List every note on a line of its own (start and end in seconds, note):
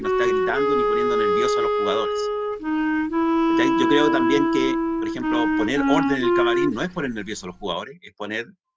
0.00 0.51 F#4
0.51 2.58 G#4
2.59 3.09 D#4
3.09 5.16 E4
5.18 5.70 D#4
5.71 6.19 C#4
6.19 6.70 F4